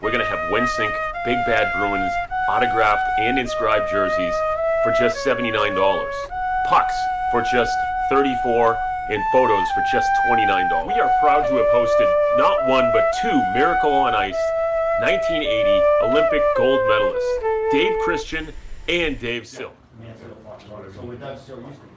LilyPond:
\new Staff \with { instrumentName = "flute" } { \time 4/4 \tempo 4 = 105 dis''2 f''2 | fis''2 dis''2 | e''4 cis''2 fis''4~ | fis''1 |
a''4 g''2 fis''4 | d''2 e''4 fis''4~ | fis''4 e''2 d''4 | e''8 d''8 c''4 b'8 a'4. | }